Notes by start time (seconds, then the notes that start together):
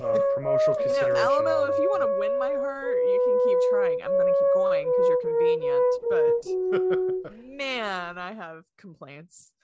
0.00 C#5
0.42 D#5
0.76 C#5
2.82 B4
4.03 C#5
4.83 B4
5.22 A#4
5.60 B4
6.02 A#4
6.45 F#4